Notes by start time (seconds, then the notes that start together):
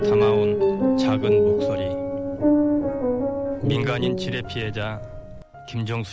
0.00 G#3
0.57 G3
0.80 C4
1.22 G#3
1.57 C#4
2.41 D4
2.81 C#4
3.01 B3
3.19 C#4
3.63 C#3
4.00 F#3